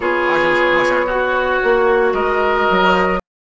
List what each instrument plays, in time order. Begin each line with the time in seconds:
0.00 bassoon B3, clarinet F4, oboe G#4, flute C#5
1.06 oboe F#4, clarinet F#4
1.63 bassoon A#3
2.13 bassoon G#3, oboe A#4, flute D#5
2.70 bassoon F#3